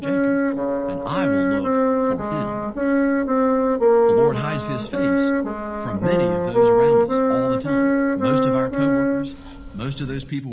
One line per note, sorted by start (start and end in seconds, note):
0.00 0.55 C#4
0.55 1.09 C#3
1.10 1.62 C#4
1.62 2.16 C4
2.17 2.72 G#3
2.75 3.26 C#4
3.26 3.79 C4
3.79 4.31 A#3
4.31 4.85 G#3
4.92 5.43 C#4
5.43 5.98 G#3
6.01 6.53 F3
6.53 7.07 A#3
7.07 7.62 C4
7.63 8.18 C#4
8.18 8.70 C4
8.70 9.25 C#4